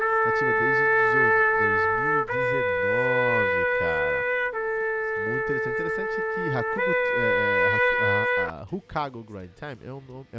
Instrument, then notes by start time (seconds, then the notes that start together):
trumpet
0.00 A4
2.28 B4
4.52 A4
6.77 B4